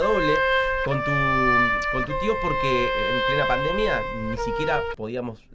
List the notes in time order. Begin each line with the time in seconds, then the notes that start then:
0.00 C5
0.89 D5
2.09 C5
4.37 A#4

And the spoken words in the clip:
doble con tu, con tu tío porque en plena pandemia ni siquiera podíamos